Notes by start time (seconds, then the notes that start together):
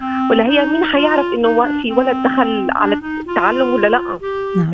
0.00 C4
0.45 D#4
0.94 F4
1.40 D#4
1.60 D4
1.87 C4
2.77 D4
3.00 D#4
3.25 F4
4.19 G4